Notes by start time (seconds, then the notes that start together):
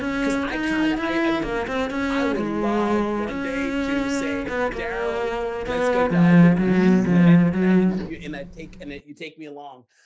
0.00 C#4
0.50 D#4
0.97 E4
1.43 A#3
1.67 C4
1.90 C#4
2.35 G#3
3.28 C#4
4.48 B3
4.72 A#3
5.66 B3
6.10 F3
6.57 F#3
7.05 F3
7.52 F#3